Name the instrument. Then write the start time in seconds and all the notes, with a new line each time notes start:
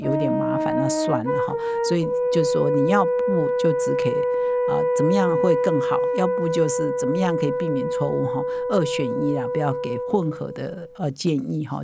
horn
0.01 D#4
1.24 B4
1.50 A#4
2.00 B4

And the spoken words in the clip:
有点麻烦，那算了哈。所以就说你要不就只给啊，怎么样会更好？要不就是怎么样可以避免错误哈？二选一啊，不要给混合的呃建议哈。